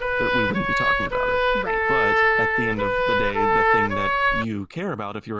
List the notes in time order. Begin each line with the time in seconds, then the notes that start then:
0.00 B4
0.54 C#5
1.10 B4
1.65 A4
2.77 B4
3.34 A4
3.89 C#5